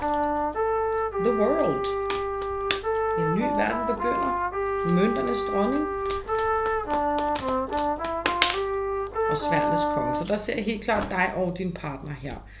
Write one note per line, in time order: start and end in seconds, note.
0.00 0.54 D4
0.54 1.11 A4
1.11 2.83 G4
2.83 3.39 A4
3.39 3.68 D4
3.69 3.97 E4
3.99 4.52 F4
4.52 6.23 G4
6.28 6.85 A4
6.85 7.40 D4
7.40 7.68 C4
7.70 7.98 D4
7.98 8.25 E4
8.25 8.52 F4
8.52 9.09 G4
9.14 9.40 A4
9.40 10.26 D4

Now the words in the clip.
The World. En ny verden begynder. Mønternes dronning. Og sværnes konge. Så der ser jeg helt klart dig og din partner her.